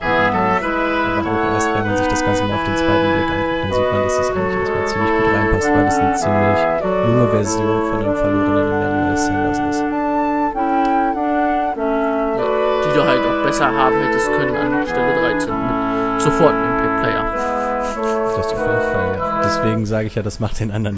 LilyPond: <<
  \new Staff \with { instrumentName = "flute" } { \time 4/4 \tempo 4 = 97 e''2 fis''2 | gis''2 dis''4 cis''4~ | cis''4 fis''4 e''4 d''4 | cis''4 d''4 fis''2 |
a''4 g''4 fis''4 e''4 | d''2 cis''8 b'4.~ | b'4 a'2. | b'4 cis''4 b'2 | }
  \new Staff \with { instrumentName = "oboe" } { \time 4/4 gis'8 a'8 b'4 cis''4 b'4~ | b'2. a'4~ | a'2 gis'4 a'4~ | a'1~ |
a'1 | b'2 a'4. gis'16 fis'16 | gis'4 e'2.~ | e'2 fis'4 e'4 | }
  \new Staff \with { instrumentName = "clarinet" } { \time 4/4 b4 e'2 dis'4 | e'2 fis'2 | e'4 d'8 cis'8 b4 fis'4 | e'4 d'2.~ |
d'4 e'4 d'4 cis'4 | fis'4 e'2 fis'8 d'8 | b8 e'16 d'16 cis'2. | b4 a2 gis4 | }
  \new Staff \with { instrumentName = "bassoon" } { \time 4/4 e8 fis8 gis4 a4 b4 | e2 b4 fis8 gis8 | a4 d4 e4 fis8 gis8 | a4 d2. |
d'4 cis'4 d'4 a4~ | a4 gis4 a4 d4 | e4 a,2. | gis4 a4 dis4 e4 | }
>>